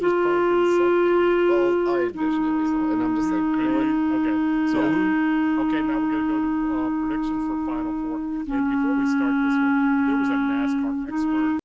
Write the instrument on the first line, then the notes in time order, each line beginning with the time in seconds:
clarinet
0.00 F4
2.13 D#4
8.46 C#4
11.08 D#4